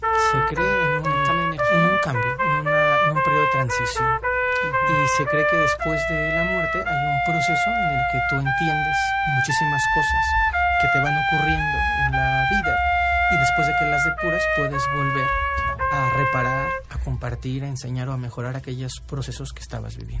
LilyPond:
\new Staff \with { instrumentName = "trumpet" } { \time 4/4 \tempo 4 = 114 a'4 b'4 cis''4 d''4 | b'8 c''8 d''4 c''4 b'8 a'8 | b'4 c''4 d''4 e''4~ | e''4 f''2. |
g''2 a''2 | f''4 g''4 gis''4 g''4 | f''2. dis''4 | cis''2 c''2 | }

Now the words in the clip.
se cree en un, cambio en un cambio, en, una, en un periodo de transición. Y se cree que después de la muerte hay un proceso en el que tú entiendes muchísimas cosas que te van ocurriendo en la vida y después de que las depuras puedes volver a reparar, a compartir, a enseñar o a mejorar aquellos procesos que estabas viviendo.